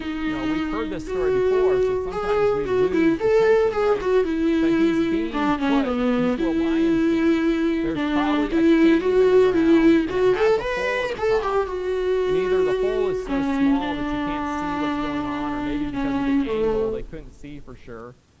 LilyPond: \new Staff \with { instrumentName = "viola" } { \time 4/4 \tempo 4 = 113 dis'2 fis'2 | gis'4 fis'8 e'8 a'4 gis'8 fis'8 | e'2 d'8 cis'8 b4 | e'2. d'4 |
e'4 fis'4 e'4 fis'8 a'8 | b'4 a'8 g'8 fis'2~ | fis'4 cis'4 d'2~ | d'2 cis'4 a4 | }